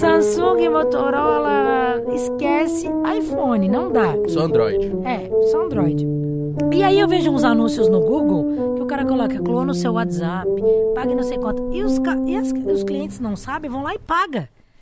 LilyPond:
\new Staff \with { instrumentName = "tuba" } { \time 4/4 \tempo 4 = 147 gis4 ais4 b4 ais8 gis8 | ais4 b4 e'4 dis'4 | cis'4 b8 a8 gis8 e8 a8 g8 | fis4 a4 d2 |
d'4 e'4 d'4 a4 | d'4 b4 c'4 f4~ | f4. g8 a4 b4~ | b4 c'2 g4 | }